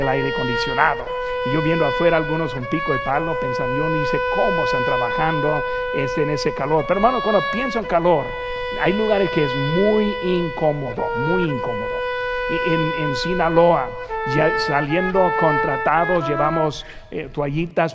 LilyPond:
\new Staff \with { instrumentName = "oboe" } { \time 4/4 \tempo 4 = 115 ais'2 b'2~ | b'4 cis''4 b'2~ | b'1~ | b'4 cis''2 b'4~ |
b'1~ | b'4 ais'4 b'2~ | b'2. a'4~ | a'8 gis'8 a'4. gis'8 e'4 | }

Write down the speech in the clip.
el aire acondicionado. Y yo viendo afuera algunos con pico de palo, pensando, yo ni sé cómo están trabajando este, en ese calor. Pero hermano, cuando pienso en calor, hay lugares que es muy incómodo, muy incómodo en, Sinaloa, ya saliendo contratados, llevamos eh, toallitas